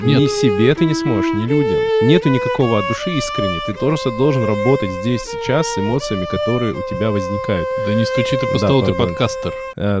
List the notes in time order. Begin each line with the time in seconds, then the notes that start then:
0.00 G#4
0.76 E4
1.48 A4
2.22 B4
2.61 C#5
2.98 D5
3.75 C5
5.25 A#4
5.99 D5
6.73 C5